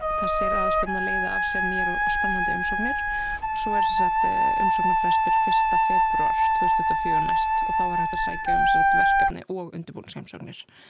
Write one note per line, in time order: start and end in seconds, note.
0.00 0.85 D#5
0.85 3.39 G#5
3.41 8.45 A5
8.45 9.30 G5